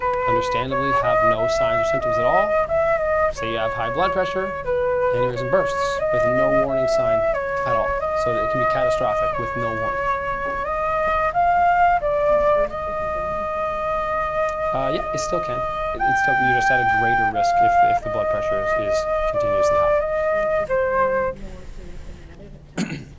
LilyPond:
\new Staff \with { instrumentName = "flute" } { \time 4/4 \tempo 4 = 90 b'4 cis''8 dis''8 e''4 dis''4 | e''8 dis''8 cis''2 b'4 | cis''4 dis''4 e''4 cis''4 | dis''2 cis''2 |
dis''4 f''4 d''4 dis''4~ | dis''1 | g''2 f''4 dis''4~ | dis''4 d''4 dis''4 c''4 | }